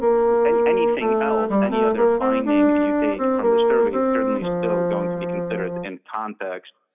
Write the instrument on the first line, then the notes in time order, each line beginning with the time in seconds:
bassoon
0.00 A#3
0.99 A3
1.49 G3
1.70 A3
1.96 A#3
2.19 C4
2.44 D4
3.17 C4
3.41 A#3
3.92 C4
4.40 F3